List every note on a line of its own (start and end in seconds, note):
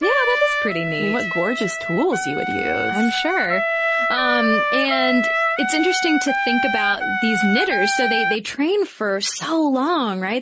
0.01 0.68 D5
0.68 2.08 E5
2.11 3.49 F#5
3.49 4.16 E5
4.16 4.86 D5
4.89 5.57 E5
5.57 6.26 F#5
6.26 6.96 G5
6.99 7.69 F#5
7.69 8.35 G5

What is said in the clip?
Yeah, that is pretty neat. I mean, what gorgeous tools you would use. I'm sure. Um, and it's interesting to think about these knitters. So they, they train for so long, right?